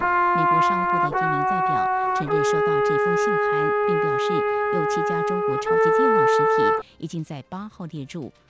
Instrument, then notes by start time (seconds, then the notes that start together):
trombone
0.00 F4
1.13 F#4
2.27 G#4
5.65 A4